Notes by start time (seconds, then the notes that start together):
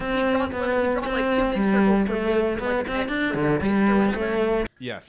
0.00 C4
0.51 B3
1.05 C4
1.54 G3
2.07 A3
2.59 B3
2.87 C4
3.08 D4
3.34 D3
3.61 G3
4.14 A3